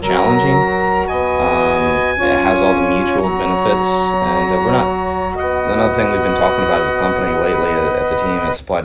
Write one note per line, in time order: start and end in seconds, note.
0.00 1.08 F#3
0.00 2.15 F#4
0.00 1.07 A#4
0.00 1.07 A#5
1.07 2.16 B3
1.07 2.14 D#5
1.07 3.22 G#5
2.15 3.23 C#4
2.15 3.23 F4
2.15 5.34 C#5
3.22 5.37 F#3
3.22 7.50 F#4
3.22 5.36 A#5
5.34 8.57 B3
5.34 8.56 D#5
5.34 8.57 F#5
7.50 8.57 B4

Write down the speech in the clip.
challenging. Um, it has all the mutual benefits, and uh, we're not. Another thing we've been talking about as a company lately at, the team at Supplied